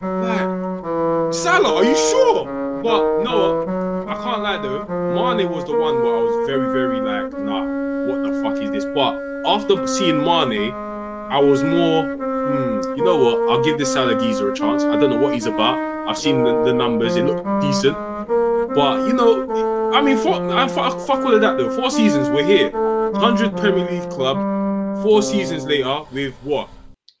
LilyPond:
\new Staff \with { instrumentName = "bassoon" } { \time 4/4 \tempo 4 = 74 fis4 e4 dis4 cis8 dis8 | e8 fis8 gis4 f4 ais4 | c'4 cis'2. | c'4 gis4 cis'4 c'4 |
ais4 c'4 d'4 dis'4 | dis4 f8 g8 gis8 ais8 c'4 | a4 f4 c'4 d'4 | a8 g8 f4 g4 c4 | }